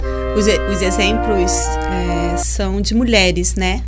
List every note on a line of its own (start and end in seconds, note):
0.00 0.80 C4
0.00 0.81 G4
0.00 1.20 C5
0.00 0.83 D#5
0.80 1.61 D4
0.80 1.62 F4
0.80 1.63 F5
1.20 2.42 A#4
1.63 2.02 D#4
1.63 2.03 D#4
1.63 2.03 G5
2.02 2.43 D4
2.02 2.42 F4
2.02 2.43 F5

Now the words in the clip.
os, os exemplos é, são de mulheres, né?